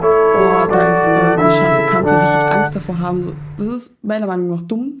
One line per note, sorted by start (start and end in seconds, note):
0.00 0.34 A3
0.00 0.69 E4
0.00 2.70 A4
0.00 0.69 C#5
0.35 0.69 G3
0.69 1.03 F#3
0.69 1.38 F#4
0.69 1.37 D5
1.03 1.36 E3
1.36 1.66 D3
1.36 2.03 E4
1.36 2.04 E5
1.66 2.00 C#3
2.02 2.69 D3
2.02 2.71 D4
2.02 2.73 F#5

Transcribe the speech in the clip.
oh, da ist ähm, eine scharfe Kante, richtig Angst davor haben. So, das ist meiner Meinung nach dumm.